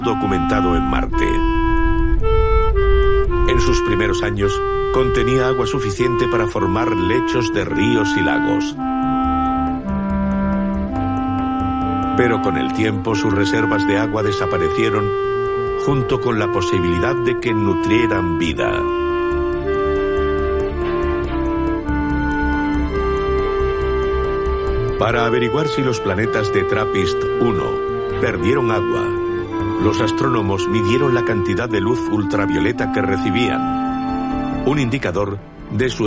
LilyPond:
\new Staff \with { instrumentName = "clarinet" } { \time 4/4 \tempo 4 = 55 c'4 e'4 a'8 g'8 f'4 | g'4. f'8 e'4 d'4 | c'4 g4 c'2 | d'4 g'2 f'4 |
e'4 f'4 g'4 f'8 e'8 | d'4 g'2 a'4 | g'2 f'4 e'4 | f'4 e'8 d'8 c'2 | }